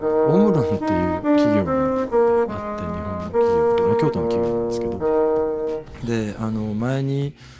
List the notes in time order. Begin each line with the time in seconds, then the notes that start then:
0.00 D#3
0.79 D#4
1.23 D4
1.65 C4
2.10 A#3
2.47 G#3
3.32 A#3
4.13 A#2
4.98 D#3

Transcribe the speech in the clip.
オムロンっていう企業があって日本の企業で、まあ、京都の企業なんですけどであの前に